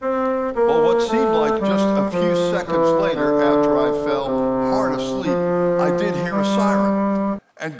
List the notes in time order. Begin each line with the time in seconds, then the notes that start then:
0.01 C4
0.55 A#3
1.07 A3
1.59 G3
2.11 F3
2.66 E3
3.14 D3
4.23 C3
5.23 F3
6.31 G3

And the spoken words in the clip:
Well, what seemed like just a few seconds later, after I fell hard asleep, I did hear a siren and